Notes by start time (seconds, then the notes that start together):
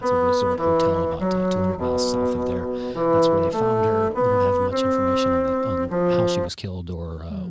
0.01 B3
0.57 E3
1.20 F#3
1.77 B2
2.94 E3
3.52 A3
4.14 B3
4.70 C4
5.90 F3